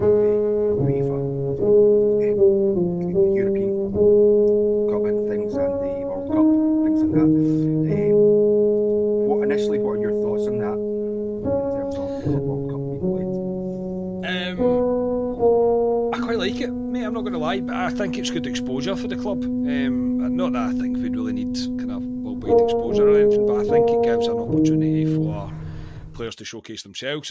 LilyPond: \new Staff \with { instrumentName = "tuba" } { \time 4/4 \tempo 4 = 76 gis4 cis4 gis4 g8 f8 | g4 gis2 cis'4 | dis'4 dis4 gis2~ | gis2~ gis8 cis'4 cis8~ |
cis8 fis2 b4 ais8~ | ais8 b2.~ b8~ | b1~ | b8 ais8 gis4 ais4 dis4 | }